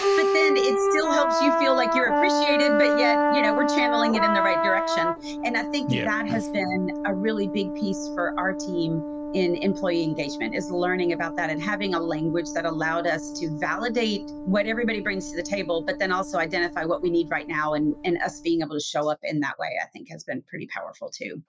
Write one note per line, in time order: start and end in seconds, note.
0.00 1.03 G4
1.03 2.06 E4
2.06 4.13 D4
4.14 5.16 E4
5.16 18.61 D4